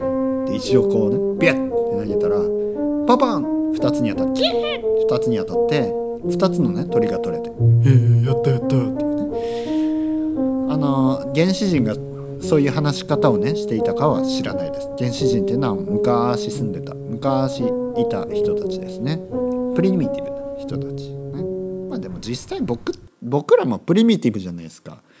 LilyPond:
\new Staff \with { instrumentName = "tuba" } { \time 4/4 \tempo 4 = 87 c'4 g4 c'8 ais8 gis4 | d'4 dis'8 d'8 c'8 ais8 a4 | ais4 f4 ais4 ais,4 | ais8 c'8 d'8 ais8 dis'4 c'4 |
cis'4 cis4 fis4 gis4 | ais8 c'8 cis'4 g4 gis4 | cis4 cis'8 b8 ais8 gis8 fis4 | b4 cis'4 cis4 fis4 | }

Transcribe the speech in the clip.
って一応こうねビャッて投げたら パパン！2つに当たってキー2つに当たって 2つのね鳥が取れて「えー、やったやった」っていうね。あの原始人がそういう話し方をねしていたかは知らないです。原始人っていうのは昔住んでた昔いた人たちですね。プリミティブな人たちね。まあでも実際僕僕らもプリミティブじゃないですか。